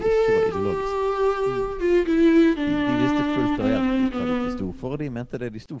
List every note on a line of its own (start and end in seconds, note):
0.00 0.51 A4
0.51 1.80 G4
1.80 2.05 F4
2.05 2.56 E4
2.56 3.59 D4
3.59 4.11 C4
4.11 4.63 B3